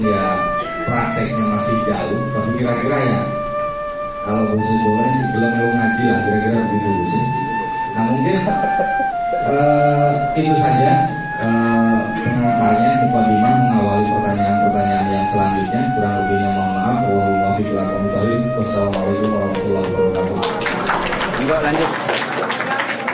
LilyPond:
\new Staff \with { instrumentName = "flute" } { \time 4/4 \tempo 4 = 92 d''4 e''4 d''4 cis''4 | d''2. a''4 | g''2 a''2~ | a''4 g''4 f''2 |
g''4 gis''2 f''4 | fis''4 gis''4 f''8 fis''8 gis''4 | fis''2 f''4 dis''4~ | dis''4 cis''4 ais'2 | }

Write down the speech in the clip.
ya prakteknya masih jauh tapi kira-kira ya kalau bahasa Jawa sih belum ngaji lah kira-kira begitu sih nah mungkin eh, itu saja eh, pengantarnya mukadimah mengawali pertanyaan-pertanyaan yang selanjutnya kurang lebihnya mohon maaf wassalamualaikum warahmatullahi wabarakatuh Enggak lanjut.